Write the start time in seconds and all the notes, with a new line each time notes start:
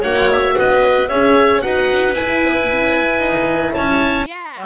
0.00 A#3 F#4 C#5 F#5
0.32 E5
0.56 B3 B4 D#5
1.08 C#4 G#4 C#5 E5
1.61 D#4 F#4 B4 F#5
2.13 E4 G#5
2.20 E4
3.18 D#4
3.73 C#4 C#5 A5